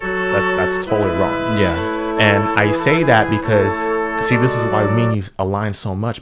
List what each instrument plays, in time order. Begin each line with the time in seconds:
0.00 bassoon F#3, clarinet F#4, oboe A4, flute C#5
0.85 bassoon G#3, clarinet E4, oboe B4, flute E5
1.73 bassoon A3, flute C#5
2.16 oboe A4
2.53 bassoon E3, oboe G#4, flute B4
2.78 oboe A4
3.00 oboe G#4
3.42 bassoon A3, oboe A4, flute C#5
4.29 bassoon G#3, clarinet F#4, flute D5
4.69 bassoon F#3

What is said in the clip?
that's that's totally wrong. Yeah. And I say that because see, this is why me and you align so much